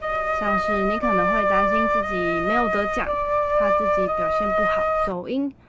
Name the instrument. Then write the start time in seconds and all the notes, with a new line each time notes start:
flute
0.00 D#5
1.01 D5
2.02 D#5
3.05 D5
4.07 D#5